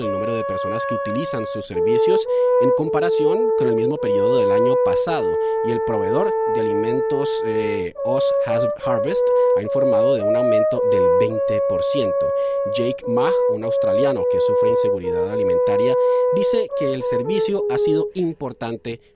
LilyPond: \new Staff \with { instrumentName = "horn" } { \time 4/4 \tempo 4 = 106 cis''2. a'4 | b'4 a'2 b'4~ | b'4 a'2.~ | a'2 cis''4 d''8 cis''8 |
b'4 cis''4 dis''4 b'4 | cis''2. b'4 | cis''4 b'4. ais'8 b'4~ | b'4. cis''8 b'8 a'8 gis'4 | }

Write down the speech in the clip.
el número de personas que utilizan sus servicios en comparación con el mismo periodo del año pasado y el proveedor de alimentos eh, Oz Harvest ha informado de un aumento del 20%. Jake Mah, un australiano que sufre inseguridad alimentaria, dice que el servicio ha sido importante